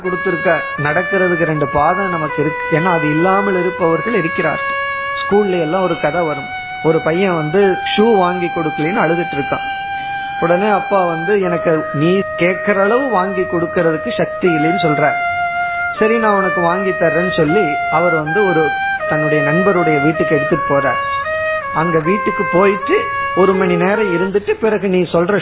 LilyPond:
\new Staff \with { instrumentName = "trumpet" } { \time 4/4 \tempo 4 = 79 cis''4 d''4 cis''4 b'4~ | b'4 cis''2 fis''4~ | fis''2 g''2~ | g''2. dis''4~ |
dis''2. f''4~ | f''4 d''4 dis''4 f''4 | g''4 dis''4 f''8 dis''8 cis''4 | dis''8 cis''8 c''4 cis''4 gis'8 ais'8 | }